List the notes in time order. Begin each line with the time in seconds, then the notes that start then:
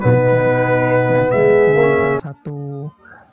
0.00 B2 B3 D#4 B4
1.30 G#3 G#4 E5
1.74 A#3 C#4